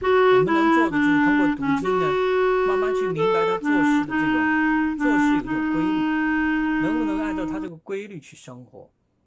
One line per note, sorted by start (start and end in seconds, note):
0.01 0.45 F#4
0.45 0.89 E4
0.89 1.57 D4
1.57 1.80 C#4
1.82 3.15 F#4
3.15 3.60 A4
3.60 4.05 D4
4.07 4.96 D#4
4.96 5.41 D4
5.44 7.68 D#4